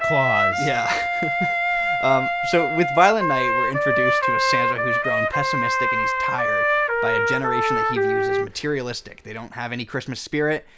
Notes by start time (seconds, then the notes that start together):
0.00 E5
0.52 F5
3.19 C5
3.73 D5
4.21 C5
4.77 D5
5.03 D#5
5.32 C5
6.37 D5
6.88 A#4
7.43 A4
7.95 G4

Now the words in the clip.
Claus. Yeah. um, so with Violent Night, we're introduced to a Santa who's grown pessimistic and he's tired by a generation that he views as materialistic. They don't have any Christmas spirit.